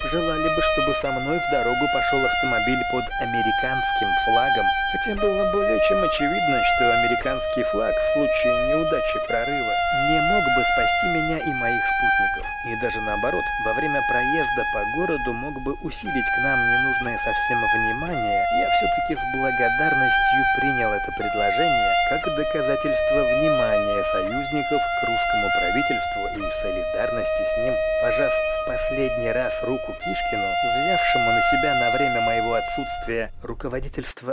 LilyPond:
\new Staff \with { instrumentName = "violin" } { \time 4/4 \tempo 4 = 58 dis''4 f''2 g''4~ | g''4 dis''4 f''4 dis''4~ | dis''4 f''2 g''4 | gis''2.~ gis''8 g''8~ |
g''8 gis''4 f''4 g''4.~ | g''8 f''4 dis''2 f''8~ | f''4. dis''2~ dis''8~ | dis''4 f''2. | }